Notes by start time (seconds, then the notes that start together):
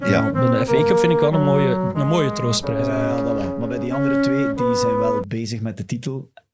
0.00 C#4
0.33 C4
0.66 A#3
1.30 F#3
1.94 G#3
2.61 C#3
3.89 C#4
4.56 B3